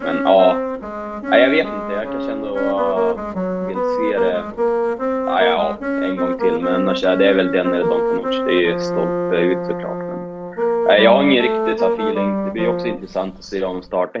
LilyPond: \new Staff \with { instrumentName = "bassoon" } { \time 4/4 \tempo 4 = 148 cis'4 c'4 gis4 cis'4 | gis4 cis4~ cis16 cis'8 b8 ais8 gis16~ | gis16 fis4 b4 ais8 gis8 ais8.~ | ais16 c'4 ais8 gis8 cis'4 c'8 ais16~ |
ais16 c'4 cis'4. c'8 ais8.~ | ais16 c'4 f2~ f8.~ | f2 ais4 g4 | a4 ais8 a8 g4 f4 | }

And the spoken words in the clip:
Men ja, jag vet inte. Jag kanske ändå vill se det ja, ja, en gång till. Men alltså, annars är det väl den eller Don Fanucci. Det är ju stolpe ut såklart. Men, eh, jag har ingen riktig så feeling. Det blir också intressant att se om de startar